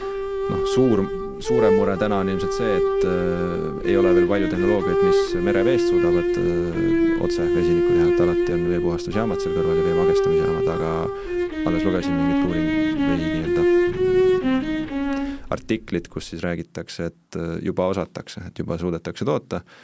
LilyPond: \new Staff \with { instrumentName = "viola" } { \time 4/4 \tempo 4 = 125 g'2. a'4 | g'1 | f'4 dis'8 f'8 g'4 f'4~ | f'2 e'4 f'4~ |
f'2. g'4~ | g'2.~ g'8 f'8 | dis'4 cis'4 dis'4 cis'8 dis'8 | f'4 fis'4 c'8 dis'8 cis'4 | }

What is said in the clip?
noh, suur, suurem mure täna on ilmselt see, et äh, ei ole veel palju tehnoloogiaid, mis mereveest suudavad äh, otse vesinikku teha, et alati on veepuhastusjaamad seal kõrval ja vee magestamisjaamad, aga alles lugesin mingit uuring või nii-öelda mm, artiklit, kus siis räägitakse, et äh, juba osatakse, et juba suudetakse toota,